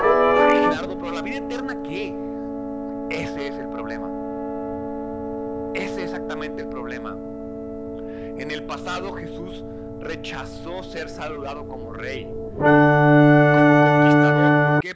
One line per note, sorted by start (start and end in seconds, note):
0.00 0.75 B3
0.00 0.37 E4
0.00 0.75 G#4
0.00 0.75 D5
0.37 0.74 D4
0.74 12.59 A3
0.74 12.59 C#4
0.74 14.81 A4
0.74 12.61 E5
12.59 14.81 D3
12.59 14.81 D4
12.59 14.81 F#5